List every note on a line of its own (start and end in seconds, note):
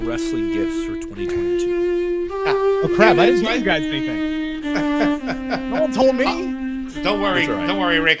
0.00 1.13 E4
1.16 2.29 F4
2.29 2.86 G4
2.86 3.44 F4
3.46 4.62 D#4
4.63 5.19 D4
5.19 6.92 C4
6.94 8.07 D4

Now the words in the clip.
wrestling gifts for 2022. oh crap! Yeah, I didn't give you guys anything. No one told me. don't worry, That's all right. don't worry, Rick.